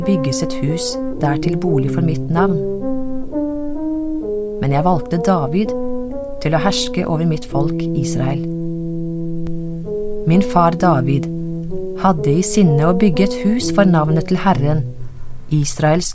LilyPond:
\new Staff \with { instrumentName = "tuba" } { \time 4/4 \tempo 4 = 128 c'4. b8 c'8 dis8 f8 g8 | c4 g4 c'4 d'4 | dis'4 gis4 cis'8 b8 ais4 | b4 cis'4 b2 |
e1~ | e4 gis4 b4 e4~ | e4 fis4 gis4 ais4 | b4 e4 fis4 b,4 | }